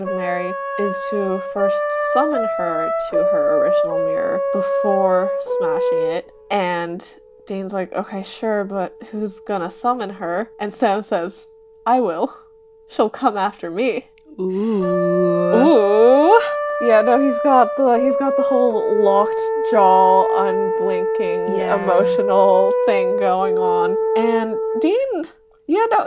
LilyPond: \new Staff \with { instrumentName = "horn" } { \time 4/4 \tempo 4 = 77 cis''2 d''4 e''4 | d''4 cis''2 b'4 | a'1~ | a'1~ |
a'2. d''4~ | d''2. cis''4 | a'1 | b'2 a'2 | }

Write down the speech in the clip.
of Mary is to first summon her to her original mirror before smashing it. And Dean's like, okay, sure, but who's gonna summon her? And Sam says, I will. She'll come after me. Ooh. Ooh. Yeah, no, he's got the he's got the whole locked jaw, unblinking, Yeah. emotional thing going on. And Dean, yeah, no,